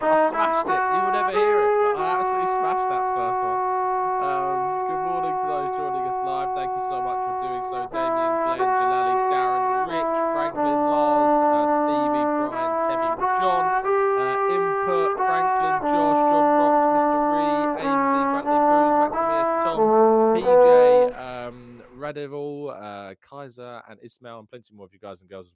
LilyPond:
\new Staff \with { instrumentName = "trombone" } { \time 4/4 \tempo 4 = 91 dis'8 e'8 fis'4 gis'4 fis'4~ | fis'1~ | fis'1 | e'4 fis'2 e'4 |
d'2. e'4 | fis'4 g'2 fis'4 | d'2. cis'4 | d'4 e'4 a4 b4 | }